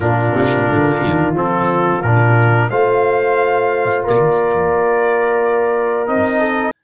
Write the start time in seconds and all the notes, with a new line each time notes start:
0.00 A#2 D4 F4 A#4
0.33 C3
0.68 D3
1.03 D#3
1.34 F3 C4 A4
2.02 A#2 D4 A#4
2.69 A3 F4 C5 F5
4.03 A#3 A#4 D5
6.06 C4 D#4 D#5
6.39 A4